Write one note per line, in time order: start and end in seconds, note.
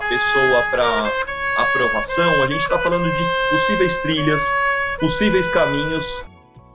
0.00 0.80 G#4
0.81 1.02 A#4
1.04 1.24 C5
1.26 2.08 C#5
2.08 2.49 C5
2.49 2.69 C#5
2.69 2.90 B4
2.90 4.15 C5
4.16 4.98 C#5
4.98 6.23 B4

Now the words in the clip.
pessoa para aprovação, a gente está falando de possíveis trilhas, possíveis caminhos,